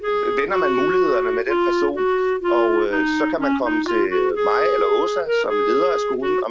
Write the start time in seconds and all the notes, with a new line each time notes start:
0.00 G#4
0.49 F#4
1.46 F4
1.92 F#4
2.40 F4
2.88 D#4
3.37 C#4
3.62 D#4
3.85 F4
4.08 F#4
4.33 G#4
5.25 A#4
5.47 G#4
6.19 F#4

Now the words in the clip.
vender man mulighederne med den person, og øh, så kan man komme til mig eller Åsa som leder af skolen, og